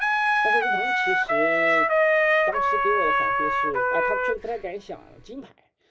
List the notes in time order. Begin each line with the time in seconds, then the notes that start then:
0.00 G#5
0.61 F#5
1.28 E5
1.89 D#5
2.53 C#5
3.73 B4